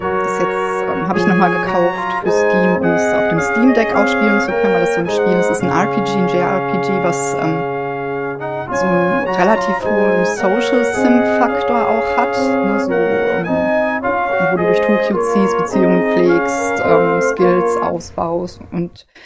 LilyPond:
<<
  \new Staff \with { instrumentName = "trumpet" } { \time 4/4 \tempo 4 = 107 cis''2 gis''4 ais''4 | gis''4 fis''4 f''8 dis''8 f''4 | g''4 gis''16 fis''8. f''2~ | f''2. fis''8 gis''8~ |
gis''8 ais''4 gis''4 fis''4.~ | fis''8 f''2~ f''8 fis''4 | gis''4 f''4 dis''4 cis''4 | dis''4 f''2 cis''4 | }
  \new Staff \with { instrumentName = "horn" } { \time 4/4 ais'2 cis''2 | c''4 dis''4 cis''2~ | cis''4 c''4 gis'2~ | gis'2.~ gis'8 cis''8~ |
cis''4. c''4 cis''4 dis''8~ | dis''8 cis''2.~ cis''8 | dis''4 cis''4 c''4 ais'4 | gis'4. ais'8 c''4 ais'4 | }
  \new Staff \with { instrumentName = "trombone" } { \time 4/4 fis'2 gis'4 fis'8 f'8 | dis'4 gis'2. | ais'4 dis'4 cis'2~ | cis'2. dis'8 f'8~ |
f'8 fis'8 f'8 dis'4 ais'4 gis'8~ | gis'2. ais'4 | dis'4 f'8 fis'8 gis'4 f'4 | dis'4 cis'4 c'4 f'4 | }
  \new Staff \with { instrumentName = "tuba" } { \time 4/4 fis2 f4 fis4 | gis4 c'4 cis'4 c'4 | ais4 gis4 cis2~ | cis2.~ cis8 cis'8~ |
cis'8 fis4 gis4 ais4 c'8~ | c'8 cis'4. c'4 ais4 | c'4 cis'4 gis4 ais4 | c'4 cis'4 a4 ais4 | }
>>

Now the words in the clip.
ist jetzt, ähm, habe ich nochmal gekauft für Steam, um es auf dem Steam Deck auch spielen zu können, weil das so ein Spiel ist. Es ist ein RPG, ein JRPG, was ähm, so einen relativ hohen Social Sim-Faktor auch hat. Ne, so ähm, wo du durch Tokio ziehst, Beziehungen pflegst, ähm, Skills ausbaust. Und